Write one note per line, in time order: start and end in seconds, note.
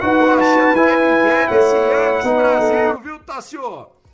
0.00 0.73 D#4
0.00 0.75 F#4
0.00 1.48 B4
0.00 0.37 F#5
0.40 0.75 A5
0.73 1.47 E4
0.73 2.24 E4
0.73 1.47 G#5
1.47 2.23 A3
1.47 2.22 C#5
1.47 2.96 F#5
2.23 2.96 B3
2.23 2.96 D#4
2.23 2.59 B4
2.59 2.96 A4